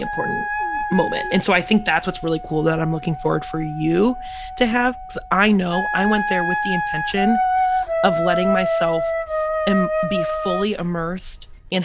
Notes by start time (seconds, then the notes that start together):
0.00 G#5
1.41 F#5
5.69 G#5
7.14 F#5
7.86 E5
9.25 D#5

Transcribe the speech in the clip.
important moment. And so I think that's what's really cool that I'm looking forward for you to have. Because I know I went there with the intention of letting myself and be fully immersed and